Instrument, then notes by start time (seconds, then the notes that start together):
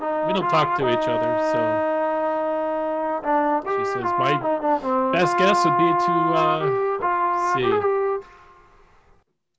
trombone
0.00 D#4
0.41 F4
0.82 D#4
3.23 D4
3.65 G4
4.03 F4
4.41 D#4
4.61 D4
4.81 C4
5.21 F4
6.59 G4
7.01 F4
7.63 G4
7.71 G#4
7.81 G4